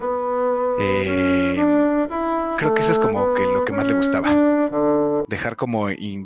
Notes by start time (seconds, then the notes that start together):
0.00 B3
1.05 C#4
1.55 D4
2.09 E4
2.61 A3
3.13 B3
3.70 C#4
4.23 D4
4.70 D3